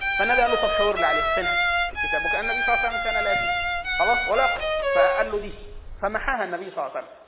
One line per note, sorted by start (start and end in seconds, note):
0.00 0.45 G5
0.45 0.93 D#5
0.95 1.41 E5
1.41 1.89 F5
1.95 2.41 G#5
2.41 2.89 G5
2.90 3.83 F5
3.83 4.32 F#5
4.34 4.58 F5
4.59 4.82 D#5
4.82 5.30 C#5